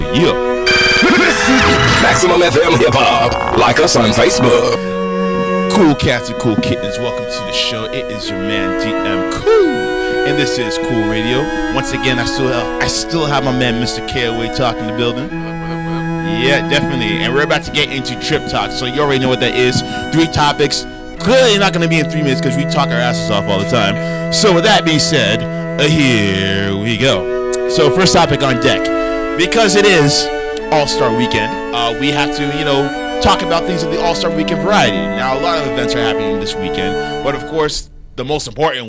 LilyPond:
<<
  \new Staff \with { instrumentName = "violin" } { \time 4/4 \tempo 4 = 51 dis''4 e''4 cis''4 dis''4 | cis''4 dis''2 e''4 | fis''4 gis''2 fis''4~ | fis''4 gis''2 fis''4~ |
fis''2 e''2~ | e''2. dis''4 | e''4 fis''4 a''4 fis''4~ | fis''4 e''2 fis''4 | }
  \new Staff \with { instrumentName = "violin" } { \time 4/4 b'2 cis''4. b'8 | ais'4 b'2 ais'4 | b'2 cis''2 | b'1~ |
b'1~ | b'1 | a'1 | b'2 a'2 | }
  \new Staff \with { instrumentName = "viola" } { \time 4/4 fis'4 gis'4 fis'2~ | fis'2. e'4 | fis'4 e'2. | dis'4 e'2 dis'4~ |
dis'2 gis'2~ | gis'2. fis'4 | e'4 d'4 a4 d'4~ | d'2 cis'4 a4 | }
  \new Staff \with { instrumentName = "cello" } { \time 4/4 b8 ais8 gis4 ais4 b4 | fis4 b2 cis'4 | dis'4 e'8 dis'8 cis'8 b8 a4 | b4 e2 b,4~ |
b,2 e2~ | e2. b4 | cis'4 d'4 cis'4 d'8 cis'8 | b8 a8 g4 a4 d4 | }
>>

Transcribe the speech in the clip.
Yeah. Maximum FM Hip Hop. Like us on Facebook. Cool cats and cool kittens, welcome to the show. It is your man DM Cool, and this is Cool Radio. Once again, I still have, I still have my man Mr. KOA talking the building. What up, what up, what up? Yeah, definitely. And we're about to get into Trip Talk. So you already know what that is. Three topics. Clearly not going to be in three minutes because we talk our asses off all the time. So with that being said, uh, here we go. So first topic on deck, because it is All Star Weekend. Uh, we have to, you know, talk about things of the All Star Weekend variety. Now, a lot of events are happening this weekend, but of course, the most important